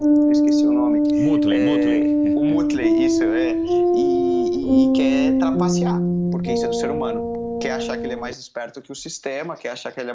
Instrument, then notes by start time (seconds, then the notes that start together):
tuba
0.00 D4
2.80 E4
3.66 F4
4.66 C4
5.53 F3
6.45 A#3